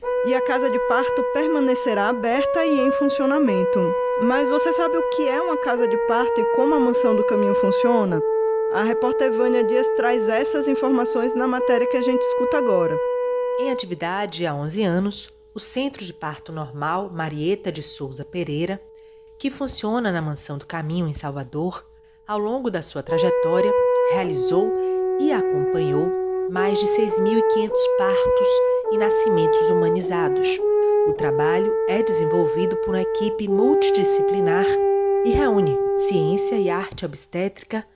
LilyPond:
\new Staff \with { instrumentName = "horn" } { \time 4/4 \tempo 4 = 52 b'2 cis''4 b'4~ | b'4 ais'4 b'4 a'4~ | a'2 b'2 | a'1~ |
a'1 | b'4 fis'2 gis'8 a'8 | b'4 a'4 fis'8 gis'8 a'4~ | a'4 g'2. | }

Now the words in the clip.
e a casa de parto permanecerá aberta e em funcionamento. Mas você sabe o que é uma casa de parto e como a Mansão do Caminho funciona? A repórter Vânia Dias traz essas informações na matéria que a gente escuta agora. Em atividade há 11 anos, o Centro de Parto Normal Marieta de Souza Pereira, que funciona na Mansão do Caminho em Salvador, ao longo da sua trajetória, realizou e acompanhou mais de 6.500 partos e nascimentos humanizados. O trabalho é desenvolvido por uma equipe multidisciplinar e reúne ciência e arte obstétrica